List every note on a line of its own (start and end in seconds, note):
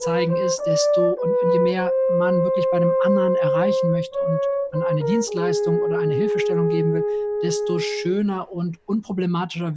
0.00 0.28 B4
0.28 0.58 C5
0.59 1.17 D5
1.17 1.76 B4
1.76 4.11 C5
4.11 4.70 C#5
4.72 5.00 C5
5.00 5.26 A#4
5.26 8.21 G#4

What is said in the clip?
zeigen ist, desto und, und je mehr man wirklich bei einem anderen erreichen möchte und an eine Dienstleistung oder eine Hilfestellung geben will, desto schöner und unproblematischer